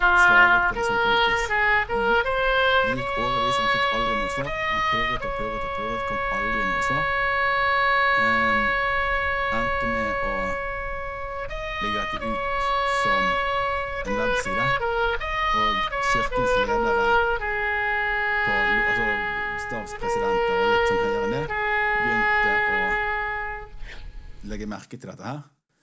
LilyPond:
\new Staff \with { instrumentName = "oboe" } { \time 4/4 \tempo 4 = 81 f'4 ais'4 gis'8 ais'8 c''4 | cis''2 dis''4 cis''4~ | cis''1~ | cis''2.~ cis''8 dis''8~ |
dis''8 cis''2~ cis''8 b'8 cis''8 | ais'8 dis''4 cis''8 b'8 ais'4 gis'8~ | gis'2. ais'4~ | ais'4 gis'2. | }